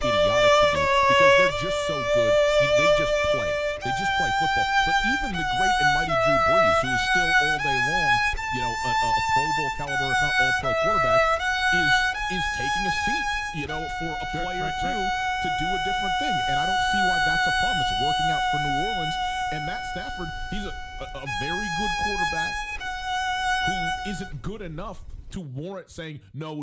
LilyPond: \new Staff \with { instrumentName = "violin" } { \time 4/4 \tempo 4 = 79 d''4 cis''4 d''2~ | d''4 g''2 fis''4 | e''4 fis''4 gis''4 a''4~ | a''4 fis''4 e''4 fis''4 |
gis''2 fis''2~ | fis''1~ | fis''1 | gis''2 fis''2 | }